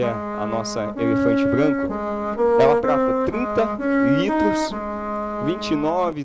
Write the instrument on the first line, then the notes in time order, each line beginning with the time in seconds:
bassoon
0.01 G#3
0.94 C#4
1.89 G#3
2.36 A#3
2.82 C4
3.31 G#3
3.78 C#4
4.27 D#4
4.70 G#3